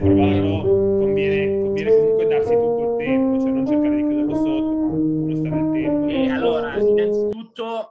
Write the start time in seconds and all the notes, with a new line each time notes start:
0.00 G2
0.62 G3
1.84 A3
2.45 A#3
3.05 C4
3.66 D4
4.31 D#4
4.88 D#3
5.51 D#4
5.84 D4
6.12 C4
6.40 A#3
6.75 G#3